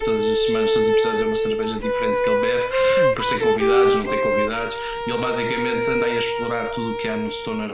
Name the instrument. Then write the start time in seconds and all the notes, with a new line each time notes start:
violin
0.00 A4
1.81 B4
2.70 C5
3.18 B4
3.39 A4
3.59 G4
4.05 C5
4.51 A#4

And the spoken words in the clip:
todas as semanas, todos os episódios é uma cerveja diferente que ele bebe, depois tem convidados, não tem convidados, e ele basicamente anda aí a explorar tudo o que há no Stoner